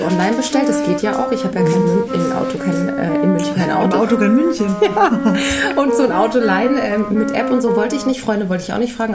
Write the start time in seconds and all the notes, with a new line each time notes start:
0.00 D#4
0.51 D4
1.02 C4
1.55 A#3
2.06 C4
2.55 C#4
3.06 D4
3.58 D#4
4.05 C4
4.57 G#3
5.08 C#4
5.85 A#3
6.09 D#4
6.39 C#4
6.62 C4
6.89 G#3
7.12 C#4
7.38 C4
7.64 A#3
7.88 G#3